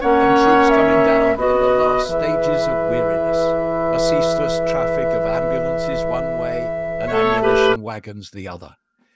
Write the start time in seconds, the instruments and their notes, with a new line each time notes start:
0.00 bassoon A#3, clarinet C#4, oboe C#5, flute F#5
0.69 flute E5
1.34 bassoon B3, clarinet F#4, oboe B4, flute D#5
2.03 bassoon E3, clarinet G#4, flute E5
7.06 bassoon A3, clarinet A4, oboe C#5
7.42 clarinet G4, oboe B4